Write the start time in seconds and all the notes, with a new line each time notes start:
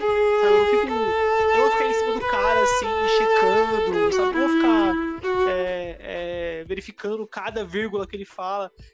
0.00 G#4
0.88 A4
2.20 B4
2.83 A4
3.93 G#4
4.11 F#4
4.33 E4
5.23 F#4